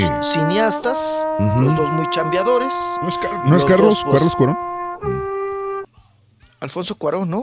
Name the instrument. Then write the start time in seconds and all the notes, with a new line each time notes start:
trombone
0.00 D4
0.85 D#4
1.66 F4
5.02 G4